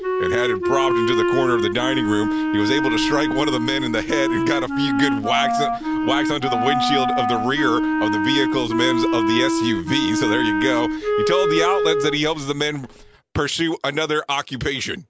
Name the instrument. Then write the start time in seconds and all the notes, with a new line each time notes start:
clarinet
0.00 F#4
0.59 F4
1.76 D#4
4.06 E4
4.65 C#4
5.20 A#3
5.80 D#4
6.38 B3
7.52 D#4
8.67 E4
9.83 D#4
11.01 G#4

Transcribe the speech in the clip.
and had it propped into the corner of the dining room. He was able to strike one of the men in the head and got a few good whacks whacks onto the windshield of the rear of the vehicle's men of the SUV. So there you go. He told the outlets that he hopes the men pursue another occupation.